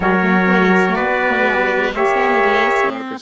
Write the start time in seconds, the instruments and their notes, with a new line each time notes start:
0.00 cello F#3, saxophone F#4, trumpet A#4 C#5
0.94 cello B3, trumpet B4 D5
1.92 cello A#3, saxophone G4, trumpet C#5 E5